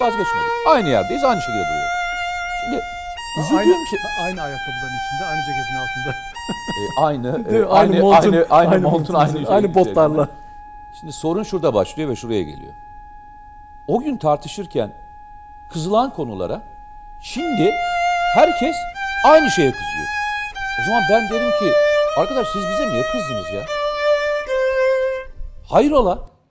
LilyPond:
\new Staff \with { instrumentName = "violin" } { \time 4/4 \tempo 4 = 76 ais'4 f''2. | ais''4 gis''8 g''2~ g''8 | ais''4 gis''2.~ | gis''1~ |
gis''1~ | gis''2 f''2 | g''4 gis''4 g''4 d''4 | dis''2 d''4 c''4 | }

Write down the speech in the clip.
vazgeçmedik. Aynı yerdeyiz, aynı şekilde duruyoruz. Şimdi üzüldüğüm aynı, şey... Aynı ayakkabıların içinde, aynı ceketin altında. E, aynı, e, aynı, montun, aynı, aynı, aynı montun, aynı, şey aynı botlarla. Şimdi sorun şurada başlıyor ve şuraya geliyor. O gün tartışırken kızılan konulara şimdi herkes aynı şeye kızıyor. O zaman ben derim ki arkadaş siz bize niye kızdınız ya? Hayrola?